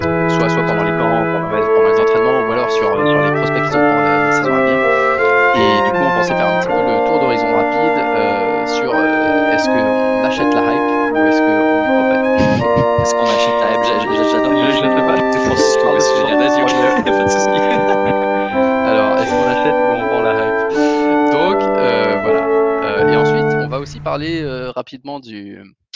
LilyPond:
<<
  \new Staff \with { instrumentName = "trumpet" } { \time 4/4 \tempo 4 = 81 b'2 cis''2 | d''8 e''8 f''4 e''4 f''8 ais''8 | a''8 g''8 f''2. | g''4 gis''2 g''4~ |
g''8 gis''8 ais''2. | a''2. g''4~ | g''1 | fis''4 e''2 fis''4 | }
  \new Staff \with { instrumentName = "horn" } { \time 4/4 gis'2 a'2~ | a'4 d''4 c''2~ | c''2 ais'2~ | ais'4 c''4 ais'2 |
c''4 d''2 dis''4~ | dis''4 c''4 d''8 c''8 b'4~ | b'4 c''4 b'4 a'4~ | a'4 b'4 a'2 | }
  \new Staff \with { instrumentName = "trombone" } { \time 4/4 e'1 | f'8 g'8 a'4 g'4 f'4~ | f'8 dis'8 d'2. | dis'2 f'4 dis'4~ |
dis'4 f'2 g'4~ | g'2 fis'4 d'4~ | d'4 e'4 d'4 e'4 | d'2 cis'4 a4 | }
  \new Staff \with { instrumentName = "tuba" } { \time 4/4 e2 a2 | d4 d'4 c'8 ais8 a8 g8 | f4 ais2. | dis'8 d'8 c'4 d'4 dis'4 |
c'4 ais2 dis'8 d'8 | c'4 a4 d'4 g4~ | g4 c'4 b4 cis'4 | d'4 g4 a4 d4 | }
>>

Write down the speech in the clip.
soit soit pendant les camps, pendant, pendant les entraînements, ou alors sur sur les prospects qu'ils ont pour la, saison à venir. Et du coup, on pensait faire un petit peu le tour d'horizon rapide sur est-ce qu'on achète la hype ou est-ce qu'on n'y croit pas Est-ce qu'on achète la hype? J'adore quand je, sais pas. Francisco, c'est génial. Vas-y, Alors, est-ce qu'on achète ou on vend la hype? Donc, euh, voilà. Euh, et ensuite, on va aussi parler euh, rapidement du,